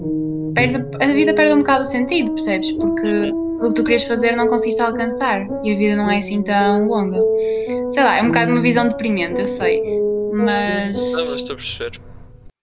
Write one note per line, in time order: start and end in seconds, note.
0.00 0.55 D#3
0.57 1.11 C#3
1.11 1.65 G#3
1.68 2.19 C#4
2.19 2.74 D#4
2.78 3.58 E4
3.58 3.85 D#4
3.87 4.13 C#4
4.13 4.38 B3
4.38 4.91 A3
4.91 5.46 B3
5.48 6.03 C#4
6.04 6.58 F#3
6.58 7.12 G#3
7.13 7.66 A3
7.66 8.21 B3
8.24 8.74 E3
8.74 9.29 C#4
9.31 9.59 B3
9.60 9.84 A3
9.84 10.38 G#3
10.38 10.66 A#3
10.66 10.93 F#3
10.94 11.48 B3